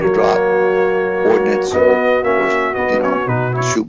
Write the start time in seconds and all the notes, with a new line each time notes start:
0.00 F#3 A#3 F#4 C#5
1.71 B3 D#5
2.22 A#3 C#4 E5
2.73 B3 D#5
3.00 C#4 C#5
3.26 B2 D#4 B4
3.52 E4 C#5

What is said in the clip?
to drop ordnance or or you know shoot